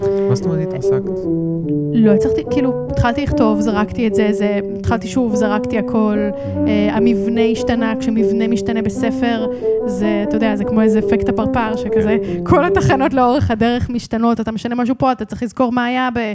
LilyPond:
\new Staff \with { instrumentName = "tuba" } { \time 4/4 \tempo 4 = 147 g4 fis4 g8 fis8 e4 | d4 a4 b4 cis'4 | d'4 fis4 g2 | fis4 b2 cis'4 |
d'4 g4 a8 b8 c'4 | g2 c'4 b8 a8 | b8 e'8 d'8 c'8 b8 a8 g4 | c'8 b8 a8 g8 f4 g4 | }